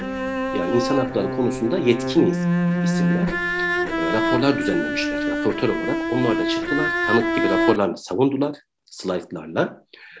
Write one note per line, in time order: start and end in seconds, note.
0.00 1.09 C4
1.09 2.16 C3
2.16 3.27 F3
3.30 3.86 F4
3.89 4.40 E4
4.40 5.51 D4
5.53 6.64 E4
6.66 7.20 F4
7.20 7.76 E4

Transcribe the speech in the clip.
yani insan hakları konusunda yetkin isimler e, raporlar düzenlemişler. Raportör olarak onlar da çıktılar. Tanık gibi raporlarını savundular slaytlarla.